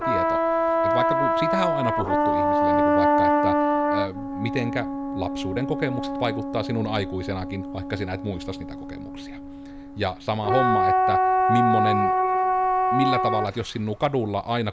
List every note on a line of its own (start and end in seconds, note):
0.00 2.03 E4
2.07 4.07 D4
4.07 10.43 C#4
10.45 13.50 F#4